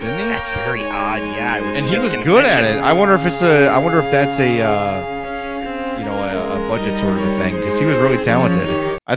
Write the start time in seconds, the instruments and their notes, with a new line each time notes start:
0.00 cello A#3, viola A#4, violin C#5 G5
0.74 cello G#3, viola D#4, violin G#5
1.51 violin C5
1.89 violin F5
2.05 violin F#5
2.24 cello C#3, viola C#4, violin G#4 F5
5.23 cello C#4
5.64 cello C4
6.01 cello A#3, violin A#4
6.35 cello G#3
6.73 cello G3, viola D#4, violin D#5
7.17 violin C#5
7.48 cello G#3, violin G#4 C5
7.89 cello C4
8.25 cello F3, viola C#4, violin C#5
8.60 cello D#3, viola D#4, violin G4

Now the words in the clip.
didn't he? That's very odd. Yeah, I was and he was gonna good at it. I wonder if it's a. I wonder if that's a. uh You know, a, a budget sort of a thing because he was really talented. I